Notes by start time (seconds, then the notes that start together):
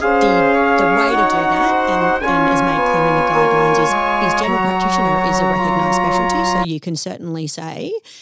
0.00 C#4 G#4 C5 F5
0.54 C#5
1.10 D#4 F#4 F#5
1.66 C5
2.21 C#4 F4 C#5 G#5
2.74 B3
3.32 A#3
3.89 G#3
4.43 F#3 F#4 A#5
5.57 F4